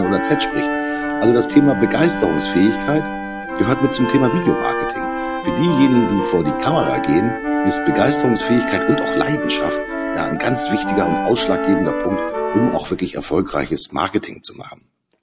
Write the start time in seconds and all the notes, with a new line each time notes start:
0.00 C#4 E4 A4 G5
0.49 D4 F#5
0.99 D3
1.49 G3 B4 G5
3.44 C4 E4 C5
3.95 A3 F4 A5
4.43 A#3 D5 G5
4.92 C4 E4 C5
5.42 F3 F4 A5
5.65 G3
5.91 A3
6.16 A#3
6.41 C4 E4 G5
6.67 A#4
6.91 C#4 A4
7.40 D4 F#5
7.86 D3
8.36 A3 C#4 E5
9.35 D4 F#4 D5
9.84 C#4 E4 E5
10.35 D4 F#5
10.82 G3 B4 G5
11.33 A3 C#4 A4 E5
11.80 B3 D4 D5
12.08 E4 G#4
12.31 A3 F#4 A4